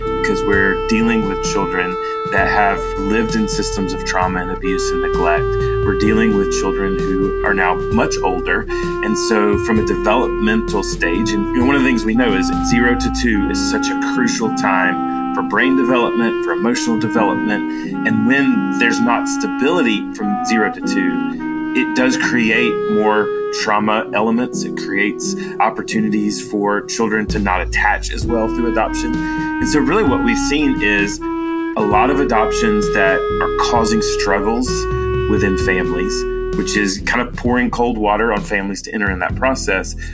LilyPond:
\new Staff \with { instrumentName = "clarinet" } { \time 4/4 \tempo 4 = 52 a'1 | g'2.~ g'8 f'8~ | f'4. e'4 c'4 cis'8~ | cis'8 c'4 f'4 dis'4 cis'8~ |
cis'4. b8 cis'8 dis'4 gis'8~ | gis'8 fis'2.~ fis'8~ | fis'8 e'8 dis'4 cis'8 dis'8 e'8 fis'8 | gis'2 fis'2 | }